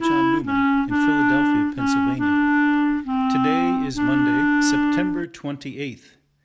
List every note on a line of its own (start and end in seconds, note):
0.00 0.42 E4
0.43 0.87 C#4
0.87 1.74 D4
1.74 2.16 C#4
2.16 3.03 D4
3.03 3.90 C4
3.94 5.24 D4